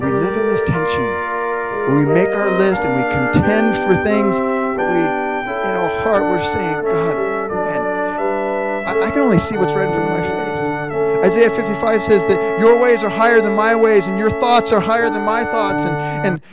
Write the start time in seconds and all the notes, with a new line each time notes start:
0.00 G3 G4 A#4 D5
0.35 A3
0.68 A#3 F4
1.71 G#3
2.04 G3 A#3 D#5
2.37 C4
2.71 A#3 D4 F5
3.06 G#4
3.40 B3 G4 G5
4.06 C4 E5
4.75 B3 D4 G5
5.45 C#4 E4 A4
6.14 D4 F#5
6.80 A3 C#4 E5
7.16 G3
7.49 F#3 D4 D5
8.17 G3 B4 E5
8.83 A3 C#4
8.89 A4
9.53 D3 D4 F#5
9.90 E3
10.21 F#3
10.58 D3
10.89 A3 C#4 E5
15.00 D4 F#5
15.69 D3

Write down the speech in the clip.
we live in this tension where we make our list and we contend for things, but we, in our heart, we're saying, God, man, I, I can only see what's right in front of my face. Isaiah 55 says that your ways are higher than my ways and your thoughts are higher than my thoughts. And, and,